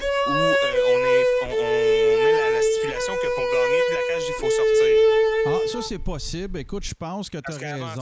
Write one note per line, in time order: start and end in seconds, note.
0.00 0.73 C#5
0.73 1.46 B4
1.50 2.93 A4
2.93 4.39 B4
4.41 5.87 A4